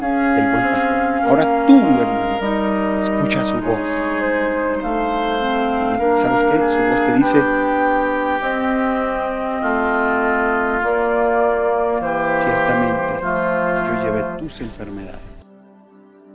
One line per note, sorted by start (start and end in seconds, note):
0.00 2.40 C#4
0.00 0.60 C#4
0.00 1.21 G#4
0.00 2.41 F5
0.61 1.21 C4
1.22 1.80 A#3
1.22 3.62 A#4
1.80 2.40 G#3
2.40 3.60 G3
2.40 5.40 D#4
2.40 3.61 D#5
3.60 4.80 G#3
3.60 4.77 G#4
3.60 4.21 C#5
4.21 4.81 C5
4.77 5.97 C5
4.77 7.19 F5
4.83 5.99 A3
5.40 5.99 C4
5.98 7.19 A#3
5.98 8.39 D4
5.98 6.58 A#4
6.59 7.20 G#4
7.19 8.39 B3
7.19 9.60 G4
7.19 8.39 G5
8.40 9.61 C4
8.40 10.81 C4
8.40 10.80 D#5
9.60 10.82 A3
9.60 12.00 F4
10.81 13.21 A#3
10.81 12.00 A#3
10.81 12.01 D5
12.00 13.20 E3
12.00 13.21 G4
12.00 14.41 C5
13.21 14.41 F3
13.21 14.42 A3
13.21 14.41 F4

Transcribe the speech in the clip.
del buen pastor. Ahora tú, hermano, escucha su voz. Y ¿sabes qué? Su voz te dice, ciertamente yo llevé tus enfermedades